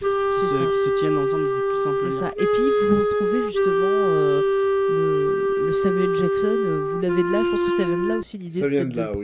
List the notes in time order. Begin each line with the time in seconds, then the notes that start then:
0.01 G4
2.35 G#4
3.52 G4
7.05 F4